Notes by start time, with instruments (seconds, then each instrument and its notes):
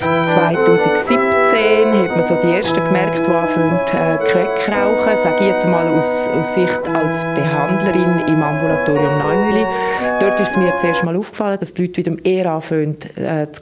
0.00 tuba E3, trombone E4, horn B4, trumpet G5
0.27 trombone D4
0.52 tuba A3, trombone C4, horn A4, trumpet F#5
0.76 tuba B3, trombone D4
1.05 tuba C4, trombone E4, horn G4, trumpet E5
1.33 tuba B3
1.57 tuba A3, horn C5, trumpet F#5
2.08 tuba B3, trombone D#4, horn B4
2.63 tuba E3, trombone E4, trumpet G#5
3.14 tuba E4
3.40 tuba D#4
3.67 tuba C#4, horn C#5
3.95 tuba B3
4.19 tuba A3, trumpet F#5
4.71 tuba B3, trombone D#4, horn B4
6.83 tuba E3, trombone E4, trumpet G#5
7.90 tuba E4
8.16 tuba D#4
8.40 tuba C#4, horn C#5
8.69 tuba B3
8.94 tuba A#3, trombone F#4, trumpet A#5
9.21 tuba G#3, horn B4
9.48 tuba F#3, horn C#5
9.71 horn A#4
9.97 tuba B3, horn D#5, trumpet G#5
10.50 tuba C#4, trombone F4, horn C#5
10.81 horn B4